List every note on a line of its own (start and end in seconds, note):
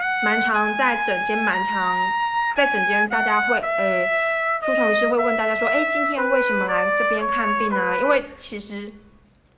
0.00 0.51 F#5
0.53 1.52 G#5
1.52 2.55 A#5
2.55 3.07 G#5
3.10 3.61 F#5
3.62 4.62 E5
4.62 5.13 D#5
5.17 6.16 E5
6.16 6.68 B4
6.68 7.19 D5
7.19 7.70 C#5
7.70 8.22 B4